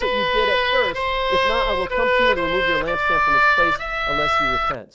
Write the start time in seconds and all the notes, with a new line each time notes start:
0.00 B4
0.94 C5
1.90 B4
2.35 C5
2.87 D5
3.78 E5